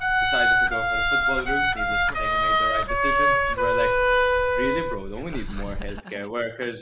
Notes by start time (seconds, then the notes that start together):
0.00 F#5
0.70 F5
1.45 F#5
1.75 F5
2.14 D#5
2.87 C#5
3.56 B4